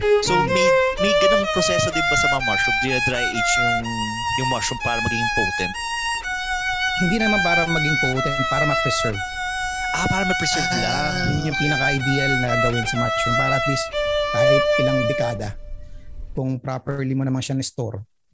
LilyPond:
\new Staff \with { instrumentName = "violin" } { \time 4/4 \tempo 4 = 125 gis'8 ais'8 c''4 d''4 dis''4 | f''4 g''4 gis''8 fis''8 f''4 | ais''2 gis''2 | ais''4 fis''2 g''4 |
fis''4 e''2 fis''4~ | fis''1 | g''4 fis''4 e''8 fis''16 g''16 e''4~ | e''4 d''2. | }